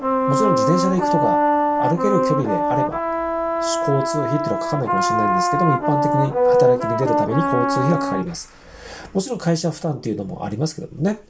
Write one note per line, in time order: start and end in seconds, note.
0.00 0.97 C4
0.99 1.95 D4
1.95 2.44 C4
2.45 2.91 D4
2.91 4.84 E4
4.87 5.81 F4
5.81 6.29 D4
6.32 6.79 B3
6.79 7.03 E4
7.03 7.28 D4
7.29 8.26 C#4